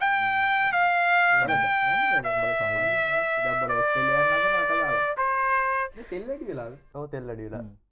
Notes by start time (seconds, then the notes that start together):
0.00 G5
0.72 F5
1.47 G5
2.23 E5
3.68 D5
5.17 C5